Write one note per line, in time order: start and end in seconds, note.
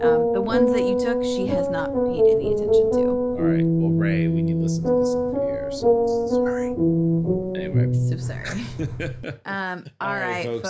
0.00 0.48 A#3
0.51 1.48 B3
1.48 1.94 C#4
1.94 2.17 B3
2.17 2.41 A3
2.43 2.67 G#3
2.67 2.91 A3
2.91 3.38 B3
3.38 4.83 E3
4.84 5.32 B3
5.32 5.81 C#4
5.82 6.29 A#3
6.29 6.76 B3
6.76 7.24 E3
7.26 7.73 F#3
7.73 8.21 B2